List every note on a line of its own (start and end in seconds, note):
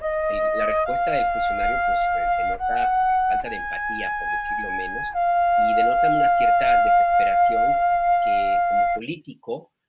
0.00 0.85 D#5
0.85 2.56 F5
2.57 3.42 F#5
3.43 5.13 G#5
5.13 8.98 F5